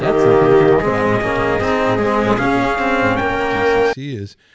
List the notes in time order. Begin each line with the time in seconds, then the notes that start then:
0.00 D#3 A#3 G4 D#5
0.78 G#3 C4 G#4
1.21 A#3 C#4
1.60 C4 D#4
1.98 G#3 C4
2.38 C#4 F5
2.78 C4
3.16 A#3 A#4 G5